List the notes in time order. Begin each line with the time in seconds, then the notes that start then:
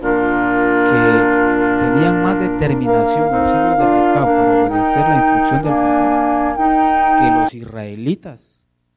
0.00 A#2 D4 F4 A#4
2.80 A#3 A#4 F5
3.28 C4 D#4
3.77 D4 F4
4.22 A#3 D4
4.67 D#4 G5
5.61 A#3 D4 G#5
6.56 D#4 G5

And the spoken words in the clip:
que tenían más determinación los hijos de Recab para obedecer la instrucción del papá que los israelitas